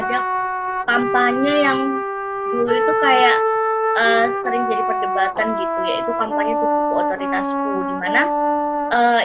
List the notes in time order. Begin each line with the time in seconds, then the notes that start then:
0.00 F#4
0.90 G4
2.67 A4
4.03 G4
4.44 F#4
5.39 E4
6.28 D4
7.16 C#4
8.03 D4